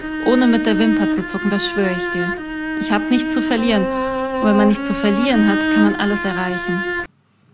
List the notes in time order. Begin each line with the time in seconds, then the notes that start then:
0.00 D#4
1.19 F4
2.36 D#4
3.56 C4
4.72 C#4
5.32 D#4
5.87 F4